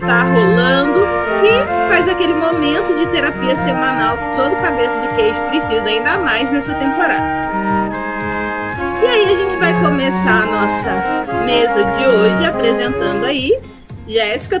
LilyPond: <<
  \new Staff \with { instrumentName = "flute" } { \time 4/4 \tempo 4 = 144 c''2 d''4 dis''4 | f''4 d''2. | dis''8 f''8 g''4 f''2~ | f''1 |
g''2 ais''4 gis''4~ | gis''1 | ais''4 gis''4 fis''4 f''4~ | f''4 dis''2 cis''4 | }
  \new Staff \with { instrumentName = "trumpet" } { \time 4/4 a'2 ais'2 | c''4 ais'2.~ | ais'1~ | ais'1~ |
ais'2. c''4~ | c''4 cis''2.~ | cis''4 c''4 ais'4 gis'4 | ais'2 gis'2 | }
  \new Staff \with { instrumentName = "saxophone" } { \time 4/4 f'2. g'4 | f'1 | dis'2 d'2~ | d'1 |
dis'1~ | dis'4 f'4. fis'8 gis'4 | fis'8 f'8 dis'4 cis'8 dis'8 f'8 dis'8 | cis'2 c'4 f'4 | }
  \new Staff \with { instrumentName = "cello" } { \time 4/4 f2 ais4 a8 g8 | a4 ais2. | fis8 f8 dis4 ais2~ | ais1 |
dis'2 g4 gis4~ | gis4 cis'8 c'8 ais4 f4 | fis4 gis4 ais8 c'8 cis'8 c'8 | ais8 gis8 fis4 gis4 cis4 | }
>>